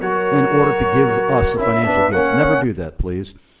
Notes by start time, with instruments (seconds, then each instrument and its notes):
0.00 tuba F#3, trombone F#4, horn A#4, trumpet C#5
1.57 tuba C#4, trombone E4, trumpet E5
1.85 tuba B3, trombone D4, horn B4
2.11 tuba A#3, trombone C#4, horn C#5, trumpet F#5